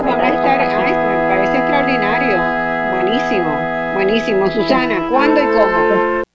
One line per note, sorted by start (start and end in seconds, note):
0.00 5.09 E3
0.00 4.53 B3
0.00 5.10 G#4
0.00 5.12 E5
4.54 5.68 E4
5.11 6.24 A3
5.11 6.24 A4
5.11 6.24 C5
5.69 6.24 F4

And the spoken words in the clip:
grupos van a estar, ay, me parece extraordinario, buenísimo, buenísimo. Susana, ¿cuándo y cómo?